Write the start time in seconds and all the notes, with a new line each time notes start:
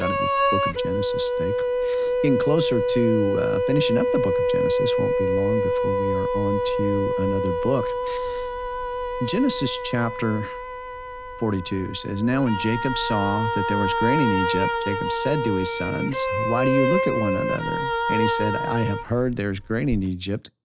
0.00 C#5
0.75 B4
12.45 A#4
16.12 C5
17.58 A#4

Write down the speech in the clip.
out of the book of Genesis today. Getting closer to uh, finishing up the book of Genesis won't be long before we are on to another book. Genesis chapter 42 says, Now when Jacob saw that there was grain in Egypt, Jacob said to his sons, Why do you look at one another? And he said, I have heard there is grain in Egypt.